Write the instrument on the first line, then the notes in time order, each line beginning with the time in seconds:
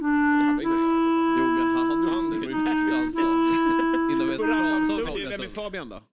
clarinet
0.00 D4
0.60 E4
2.49 D#4
3.12 E4
4.37 D#4